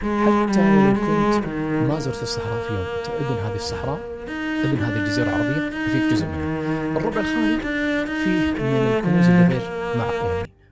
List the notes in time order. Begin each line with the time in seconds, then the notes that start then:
0.02 G#3
0.48 G3
0.95 G#3
1.44 D#3
1.91 A#3
4.27 D#4
4.78 D4
5.71 D#4
6.19 D#3
7.12 D#4
7.63 D4
8.06 D#4
8.57 A3
9.03 F3
9.52 A#3